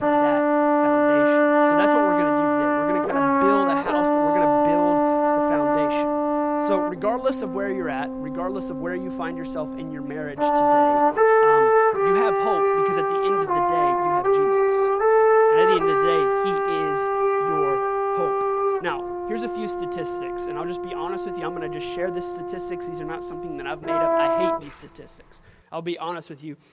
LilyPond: \new Staff \with { instrumentName = "trombone" } { \time 4/4 \tempo 4 = 78 d'1 | cis'4 d'2.~ | d'4 c'2.~ | c'4. d'4 a'4 g'8~ |
g'4. f'4 g'4 a'8~ | a'8 g'2.~ g'8~ | g'8 f'2.~ f'8~ | f'2. e'4 | }